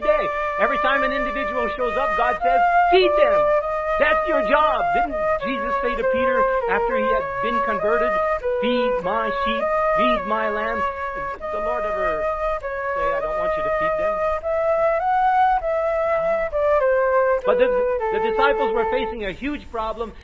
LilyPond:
\new Staff \with { instrumentName = "flute" } { \time 4/4 \tempo 4 = 100 d''2. dis''4 | f''4 d''4 dis''2 | f''8 dis''8 cis''4 c''4 ais'8 c''8 | cis''4 dis''4 b'4 cis''4 |
dis''4 cis''2 dis''4~ | dis''4 cis''4 dis''2 | e''4 fis''4 e''4. d''8 | c''4 b'4 a'2 | }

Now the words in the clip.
day. Every time an individual shows up, God says, feed them. That's your job. Didn't Jesus say to Peter after he had been converted, feed my sheep, feed my lamb? Did The Lord ever say, I don't want you to feed them? no. But the, the disciples were facing a huge problem,